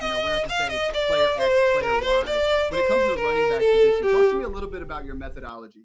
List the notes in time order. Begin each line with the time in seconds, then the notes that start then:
0.00 D#5
0.49 F5
0.69 D#5
0.93 D5
1.38 C5
1.81 A#4
2.01 C5
2.26 D5
2.71 C5
3.16 A#4
3.59 A4
4.02 G4